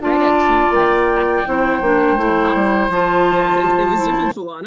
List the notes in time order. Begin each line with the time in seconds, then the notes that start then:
0.00 D4 F4 D5 A5
0.70 A#3 G5
1.46 C4 E4 C5
1.81 A#3 D4
2.17 A3 E4
2.53 G3
2.88 F3 F4 A5
3.95 E4